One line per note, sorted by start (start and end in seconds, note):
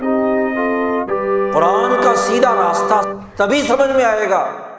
0.00 1.05 C4
0.00 0.55 D#4
0.00 0.54 G4
0.00 1.06 D#5
0.54 1.08 F4
0.54 1.07 A4
1.06 3.17 G3
1.06 3.18 G4
1.06 3.17 B4
1.06 3.19 D5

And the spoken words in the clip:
قرآن کا سیدھا راستہ تبھی سمجھ میں آئے گا